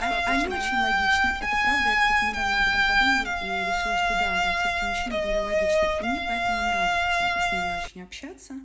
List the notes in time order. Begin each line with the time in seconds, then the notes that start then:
0.00 F5
0.50 G5
1.41 G#5
2.33 G5
3.25 F5
5.10 D#5
6.02 F5